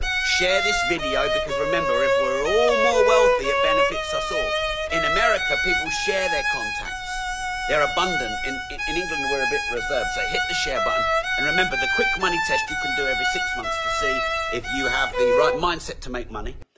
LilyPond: \new Staff \with { instrumentName = "violin" } { \time 4/4 \tempo 4 = 123 fis''4 f''4 dis''4 cis''4~ | cis''4 dis''8 cis''8 b'4 cis''4 | dis''2 e''4 fis''4 | gis''2 fis''2~ |
fis''2 gis''2 | fis''2 e''4 fis''4 | g''4 a''4 fis''2 | e''2 fis''4 b'4 | }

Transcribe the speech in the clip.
Share this video because remember, if we're all more wealthy, it benefits us all. In America, people share their contacts. They're abundant. In, in England, we're a bit reserved. So hit the share button. And remember, the quick money test you can do every six months to see if you have the right mindset to make money.